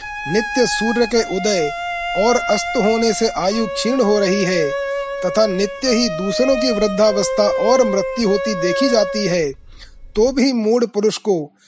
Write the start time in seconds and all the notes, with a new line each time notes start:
0.00 G#5
1.12 F5
3.50 C#5
5.84 D#5
7.04 C5
8.22 C#5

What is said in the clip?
नित्य सूर्य के उदय और अस्त होने से आयु क्षीण हो रही है। तथा नित्य ही दूसरों की वृद्धावस्था और मृत्यु होती देखी जाती है तो भी मूड पुरुष को